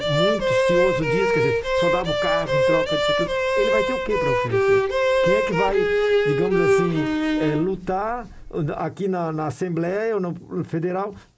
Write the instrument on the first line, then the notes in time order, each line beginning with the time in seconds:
violin
0.00 D5
0.40 C5
1.01 A#4
1.63 C5
2.04 D5
2.46 C5
2.86 D5
3.27 C5
4.09 B4
4.50 G4
4.89 C5
5.50 A#4
5.73 G#4
6.50 G4
6.94 D#4